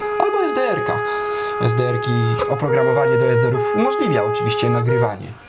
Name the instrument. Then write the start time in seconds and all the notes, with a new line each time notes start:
trombone
0.00 G#4
2.67 A#4
3.53 G#4
4.86 A#4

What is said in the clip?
albo SDR-ka. SDR-ki, oprogramowanie do SDR-ów umożliwia oczywiście nagrywanie